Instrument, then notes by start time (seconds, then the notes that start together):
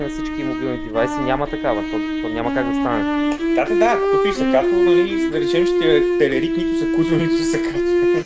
viola
0.00 D#4
0.94 D4
1.46 D#4
2.42 C#4
2.89 D4
3.39 E4
3.66 F4
3.89 G4
4.35 C4
4.60 F4
5.09 E4
5.32 F4
6.31 E4
7.74 F4